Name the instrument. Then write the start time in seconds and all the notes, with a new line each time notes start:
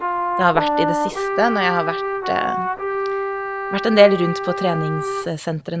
trombone
0.00 F4
0.56 D4
1.15 G4
2.22 F#4
2.78 G4